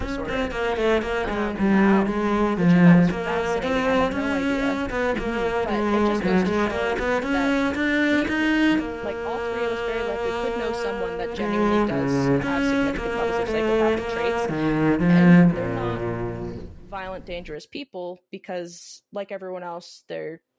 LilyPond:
\new Staff \with { instrumentName = "cello" } { \time 4/4 \tempo 4 = 116 cis'8 c'8 ais8 a8 ais8 gis8 g4 | gis4 f4 ais4 c'4 | cis'4. b8 ais4 gis4 | fis8 gis8 ais8 b8 cis'4 d'4 |
dis'4 ais2.~ | ais2 gis4 cis4 | cis'4 ais4 a4 ais4 | dis4 f4 ais,2 | }